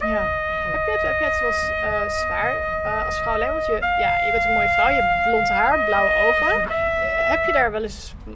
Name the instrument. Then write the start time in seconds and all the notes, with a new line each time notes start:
trumpet
0.00 D#5
3.81 F5
5.70 D#5
6.69 E5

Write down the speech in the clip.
Ja. Heb je het, heb je het wel uh, zwaar uh, als vrouw alleen? Want je, ja, je bent een mooie vrouw, je hebt blond haar, blauwe ogen. Heb je daar wel eens